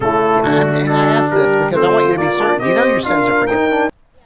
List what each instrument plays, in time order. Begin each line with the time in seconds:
0.00 tuba C#3, trombone A3, horn E4, trumpet A4
0.42 tuba D3, horn D4, trumpet F#4
0.86 trombone D4, horn F#4, trumpet A4
1.30 tuba G3, horn G4, trumpet A#4
1.72 tuba A3, trombone C4, horn F4, trumpet C5
2.16 tuba A#3, trombone A#3, trumpet D5
2.41 trombone D4
2.59 tuba C4, trombone G4, horn C5, trumpet D#5
3.03 tuba D4, trombone F4, horn A#4, trumpet F5
3.46 trombone D#4, tuba D#4, trumpet G5
3.70 trombone D4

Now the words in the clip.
I mean, and I ask this because I want you to be certain. Do you know your sins are forgiven?